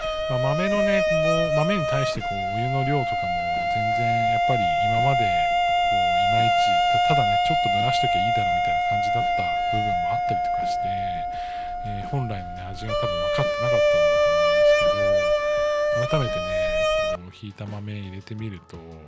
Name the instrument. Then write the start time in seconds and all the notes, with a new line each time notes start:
violin
0.00 D#5
2.19 F5
12.88 D5
16.08 D#5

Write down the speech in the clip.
まあ、豆のねもう豆に対してこうお湯の量とかも全然やっぱり今までこういまいちただねちょっと蒸らしときゃいいだろうみたいな感じだった部分もあったりとかして、えー本来のね味が多分分かってなかったんだと思うんですけど改めてねもうひいた豆入れてみると、